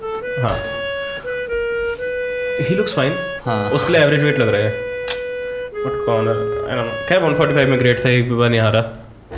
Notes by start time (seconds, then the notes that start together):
0.00 A4
0.22 B4
0.49 C#5
1.23 B4
1.48 A#4
1.97 B4
2.92 C#5
3.44 B4
5.72 G#4
6.69 C#5
7.19 B4